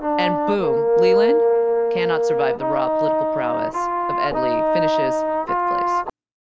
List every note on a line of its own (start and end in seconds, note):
0.00 0.58 D4
0.58 2.58 A#3
2.58 3.73 D#4
3.73 4.30 F4
4.33 5.47 D#4
5.47 6.04 F4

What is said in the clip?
and boom, Leland cannot survive the raw political prowess of Ed Lee, finishes fifth place.